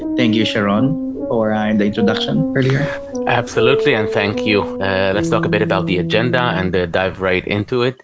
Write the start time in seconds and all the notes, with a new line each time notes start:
0.00 D#4
0.38 C#4
0.76 C4
1.18 C#4
1.96 A#3
2.35 C4
2.76 C#4
3.11 B3
3.55 A3
4.32 B3
5.13 E3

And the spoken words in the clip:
Thank you, Sharon, for uh, the introduction earlier. Absolutely, and thank you. Uh, let's talk a bit about the agenda and uh, dive right into it.